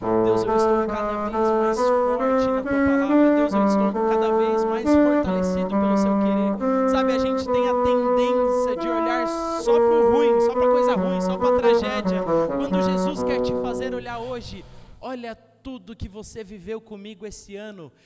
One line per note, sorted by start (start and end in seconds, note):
0.01 0.45 A2
0.46 0.87 A3
0.87 1.30 G#3
1.31 1.75 A3
1.75 2.18 B3
2.18 2.62 C4
2.64 3.07 C#4
3.07 3.50 D4
3.50 3.92 G3
3.92 4.80 A3
4.84 5.25 D4
5.25 5.69 F#3
5.69 6.57 G3
6.59 7.45 C4
7.45 8.75 B3
8.75 9.63 E4
9.64 10.52 A#3
10.52 10.94 B3
10.94 11.38 F#3
11.38 11.60 B3
11.61 11.80 A#3
11.80 12.02 G#3
12.03 12.25 F#3
12.25 12.47 E3
12.47 12.69 C#3
12.69 13.13 F#3
13.13 14.01 B2